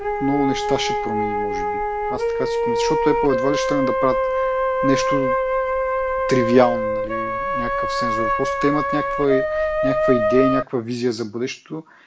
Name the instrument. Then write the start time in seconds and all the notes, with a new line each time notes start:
flute
0.00 G#4
2.18 A#4
3.28 C5
7.08 C#5
9.26 D#5